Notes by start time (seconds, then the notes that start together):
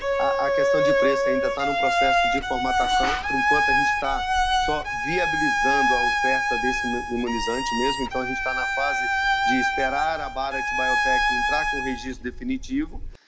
0.00 C#5
1.59 F5
2.42 F#5
3.22 G#5
4.03 F#5
4.84 G#5
7.26 A#5
8.10 G5
10.50 G#5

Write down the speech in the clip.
A, a questão de preço ainda está no processo de formatação. Por enquanto, a gente está só viabilizando a oferta desse imunizante mesmo. Então, a gente está na fase de esperar a Bharat Biotech entrar com o registro definitivo